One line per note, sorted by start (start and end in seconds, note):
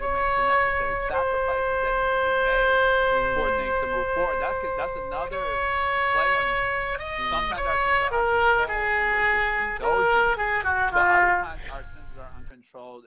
0.00 1.12 C#5
1.12 5.31 C5
5.31 6.98 C#5
6.98 7.54 D#5
7.56 8.11 C#5
8.11 8.67 A#4
8.67 9.80 G#4
9.82 10.37 A#4
10.37 10.63 G#4
10.63 10.91 F#4
10.91 11.47 F4